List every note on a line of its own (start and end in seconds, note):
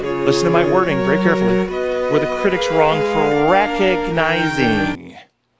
0.00 0.82 C#3
0.00 0.87 F4
0.00 0.84 G#4
0.00 1.68 C#5
0.86 1.68 F#3
0.86 2.49 F#4
0.86 1.68 A#4
1.68 2.50 B3
1.68 3.32 B4
1.68 2.53 D#5
2.49 2.90 A#3
2.49 3.31 G#4
2.49 4.14 F5
2.90 3.31 G#3
3.31 4.14 A#3
3.31 4.13 D4
3.31 4.95 A#4
4.14 4.95 D#3
4.14 4.57 D#4
4.14 4.95 G5
4.57 4.95 D4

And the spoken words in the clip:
listen to my wording very carefully. Were the critics wrong for recognizing